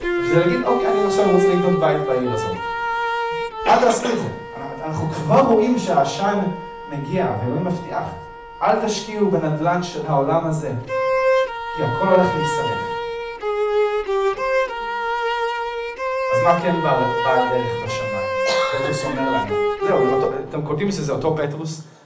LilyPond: \new Staff \with { instrumentName = "violin" } { \time 4/4 \tempo 4 = 94 f'4 g'2~ g'8 a'8 | ais'4. a'8 ais'2~ | ais'1~ | ais'1~ |
ais'4 c''4 ais'2~ | ais'4 gis'4 g'8 c''8 ais'4~ | ais'4 c''4 ais'2 | c''2 ais'8 gis'8 g'4 | }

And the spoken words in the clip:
וזה להגיד, אוקיי, אני עכשיו רוצה לקנות בית בעיר הזאת. אל תעשו את זה. אנחנו כבר רואים שהעשן מגיע, ואלוהים מבטיח. אל תשקיעו בנדל"ן של העולם הזה, כי הכל הולך להישרף. אז מה כן בעל, ערך בשמיים? פטרוס אומר לנו. זהו, אותו, אתם קולטים שזה אותו פטרוס,